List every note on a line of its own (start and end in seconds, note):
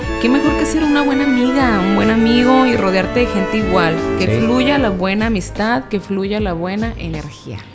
0.00 0.72 C#5
0.00 0.71 A5
0.06 0.77 A3
0.06 0.76 E4
0.75 1.43 B3
0.75 1.45 D4
0.75 1.81 B4
0.75 1.10 G#5
1.10 1.43 F#5
1.43 2.14 C#4
1.43 2.15 E4
1.43 2.14 E5
1.81 3.22 A4
2.15 2.87 D4
2.15 3.60 D4
2.15 2.86 F#5
2.86 3.57 A3
2.86 4.27 E5
3.23 3.58 B4
3.58 4.29 A2
3.58 4.28 C#4
3.58 3.91 A4
3.91 4.26 G4
4.27 5.01 D3
4.27 4.99 A3
4.27 4.99 F#4
4.27 4.98 D5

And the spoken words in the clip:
qué mejor que ser una buena amiga, un buen amigo y rodearte de gente igual. Que Sí. fluya la buena amistad, que fluya la buena energía.